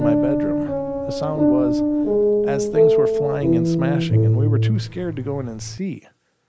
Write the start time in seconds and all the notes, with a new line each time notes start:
0.00 D4
0.66 C#4
1.37 D4
2.05 G#3
2.73 A3
3.41 E3
4.09 A2